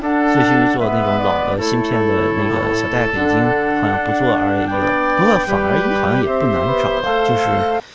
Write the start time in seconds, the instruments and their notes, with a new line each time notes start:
0.00 bassoon D4, clarinet D4, oboe A4, flute F#5
0.79 bassoon G#3, clarinet B3, oboe B4, flute E5
1.18 flute D5
1.56 bassoon A3, clarinet E4, oboe A4, flute C#5
2.34 bassoon A2
3.13 bassoon D3, clarinet D4, flute F#5
3.90 bassoon D4
4.66 bassoon B3, oboe D5, flute G5
5.46 bassoon G3, clarinet G4, oboe B4
6.24 bassoon C4, oboe C5, flute E5
6.65 bassoon B3
7.03 bassoon A3, clarinet A4, flute F5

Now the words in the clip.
醉心于做那种老的芯片的那个小 DAC，已经好像不做 RAE 了。不过仿 RA 一好像也不难找了，就是